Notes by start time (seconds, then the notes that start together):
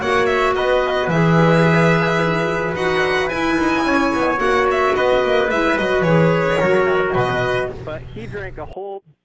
0.00 A#3 F#4 C#5 F#5
0.25 E5
0.54 B3 B4 D#5
1.07 E3 G#4 E5
2.74 D#4 F#4 F#5
3.28 E4 G#5
3.59 D#4
3.85 C#4 C#5
4.13 B3
4.36 A#3 F#4 F#5
4.71 E5
4.95 B3 B4 D#5
5.23 A#3
5.50 G#3 E4 E5
5.77 F#3 F#4 D#5
6.02 E3 G#4 C#5
6.59 F#3 F#4 A#4
7.14 B2 B4 D#5